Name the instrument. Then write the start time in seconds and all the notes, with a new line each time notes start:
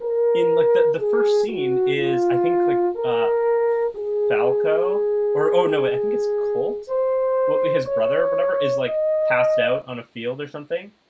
horn
0.00 A#4
0.98 G#4
1.47 F#4
1.96 F4
2.95 A#4
3.94 G#4
6.87 C5
7.85 C#5
8.86 D#5